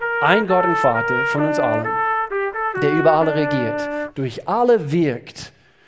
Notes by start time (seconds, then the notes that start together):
0.00 A#4
0.48 A4
0.94 A#4
1.38 D4
1.83 A4
2.30 G4
2.53 A4
2.74 F#4
3.21 D4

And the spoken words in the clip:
ein Gott und Vater von uns allen der über alle regiert, durch alle wirkt